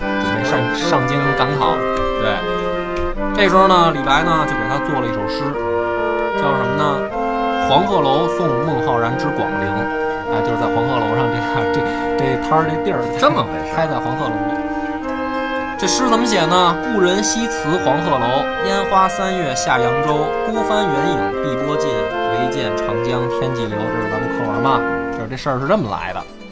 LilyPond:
<<
  \new Staff \with { instrumentName = "flute" } { \time 4/4 \tempo 4 = 76 g''4 f''4 dis''8 d''8 dis''4 | d''4 c''2 d''4 | dis''4 f''4 d''4 g''4~ | g''4 f''2.~ |
f''4 g''2 gis''4~ | gis''4 g''2. | f''2 g''4 dis''4 | f''8 dis''8 cis''4 c''8 ais'4. | }
  \new Staff \with { instrumentName = "oboe" } { \time 4/4 b'8 c''8 d''4 c''2 | b'4 g'4. a'8 ais'4~ | ais'4 c''4 ais'2~ | ais'1~ |
ais'2. c''4 | ais'2 dis''2~ | dis''4 d''8 c''8 ais'4 c''4~ | c''4. ais'8 a'4 f'4 | }
  \new Staff \with { instrumentName = "clarinet" } { \time 4/4 d'4. g'4. gis'8 f'8 | d'8 dis'16 f'16 dis'2 f'4 | g'4 c'4 f'4 dis'4~ | dis'4 d'2.~ |
d'4 dis'2. | f'4 dis'4 ais'4 c''4~ | c''4 ais'8 gis'8 g'2 | f'2 dis'8 cis'4. | }
  \new Staff \with { instrumentName = "bassoon" } { \time 4/4 g8 a8 b4 c'4 f4 | g4 c4 c'4 ais8 a8 | g4 a4 ais4 dis8 f8 | g8 dis8 ais2.~ |
ais4 dis'4 d'4 c'4 | d'4 dis'4. d'8 c'8 ais8 | gis4 ais4 dis'8 d'8 c'8 ais8 | a4 ais4 f4 ais,4 | }
>>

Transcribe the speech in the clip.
准备上上京赶考。对，这时候呢，李白呢就给他做了一首诗，叫什么呢？黄鹤楼送孟浩然之广陵。哎，就是在黄鹤楼上，这俩这这摊儿这地儿这么回事开在黄鹤楼。这诗怎么写呢？故人西辞黄鹤楼，烟花三月下扬州。孤帆远影碧波尽，唯见长江天际流。这是咱们课文嘛？就是这事儿是这么来的。